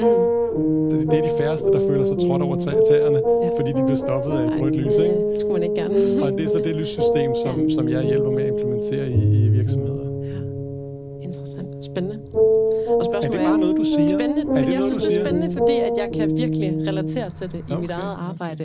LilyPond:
\new Staff \with { instrumentName = "tuba" } { \time 4/4 \tempo 4 = 112 ais4 dis4 ais4 g4 | f4 a4 ais4 c'8 cis'8 | dis'8 dis8 gis2 g4 | gis4 ais4 dis4 gis4~ |
gis4 gis,4 cis2~ | cis2. a4 | ais4 dis'4 d'4 c'4 | gis8 f8 ais4 dis2 | }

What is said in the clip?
Mm det, det er de færreste, der føler sig trådt over tæerne, ja. fordi de bliver stoppet af et Ej, rødt lys. Det ikke? skulle man ikke gerne. og det er så det lyssystem, som, ja. som jeg hjælper med at implementere i, i virksomheder. Ja. Interessant. Spændende. Og spørgsmålet er det bare er, noget, du siger? Spændende, er det jeg noget, synes, det er spændende, fordi at jeg kan virkelig relatere til det i okay, mit eget arbejde.